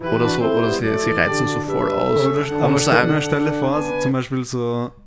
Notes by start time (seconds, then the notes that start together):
0.00 E3 E4 G4 B4
0.21 D4 F#4
0.38 A3 C4 E4 C5
0.63 G3 B3
0.82 F#3 A3 A4 D5
1.02 E3
1.23 D3 D4 G4
1.45 F#4
1.66 G3 B4 E5
2.07 A3 C#4 A4
2.47 D3 D4 F#5
3.32 D4
3.72 B3 B4 G#5